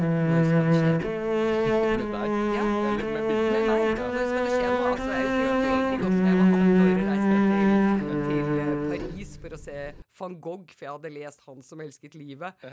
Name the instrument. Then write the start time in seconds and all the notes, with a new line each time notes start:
cello
0.00 E3
1.02 A3
1.99 G#3
3.00 A3
3.96 B3
4.97 C4
6.00 F#3
6.99 G3
7.99 D3